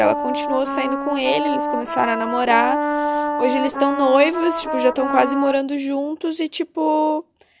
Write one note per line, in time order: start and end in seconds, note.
0.00 0.62 D4
0.62 1.23 C#4
1.23 1.84 D4
1.85 2.47 E4
2.48 3.72 D4
3.74 4.32 C#4
4.32 4.63 E4
4.64 4.95 D#4
4.96 5.57 C#4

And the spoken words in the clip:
Ela continuou saindo com ele, eles começaram a namorar. Hoje eles estão noivos, tipo, já estão quase morando juntos e, tipo,